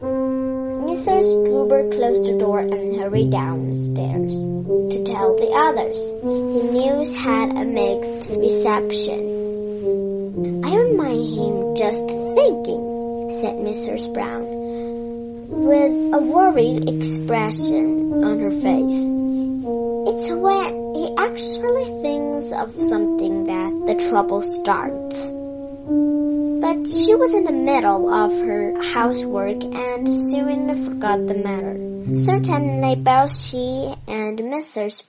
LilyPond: \new Staff \with { instrumentName = "tuba" } { \time 4/4 \tempo 4 = 58 c'4 gis4 g4 c4 | f8 g8 a4 b4 c'8 ais8 | gis4. g8 f8 dis8 ais4~ | ais2. dis'4 |
dis4 dis'8 d'8 c'4 ais4~ | ais2 e'4 f'4 | cis'4 d'4 e'4 f'4 | b4 c'4 g4 c4 | }